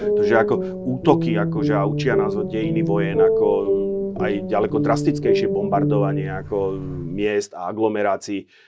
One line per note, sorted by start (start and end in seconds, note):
0.00 0.52 G#3
0.52 1.03 F#3
1.03 1.54 E3
1.54 2.07 D3
2.11 2.36 G3
2.36 2.60 F#3
2.60 3.12 E3
3.14 3.63 A3
3.63 4.15 G3
4.18 4.70 F#3
4.70 5.22 D3
5.24 5.73 G3
5.73 6.25 D3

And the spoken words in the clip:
To, že ako útoky, akože a učia nás o dejiny vojen, ako aj ďaleko drastickejšie bombardovanie ako miest a aglomerácií,